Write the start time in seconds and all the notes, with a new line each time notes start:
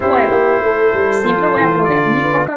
0.00 C4 E4 G4 C5
0.31 A#3
0.61 A3 A4
0.93 G3
1.24 F3 F4
1.56 E3
1.83 D3 D5
2.21 B4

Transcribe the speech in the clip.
puedo, siempre voy a poder, no importa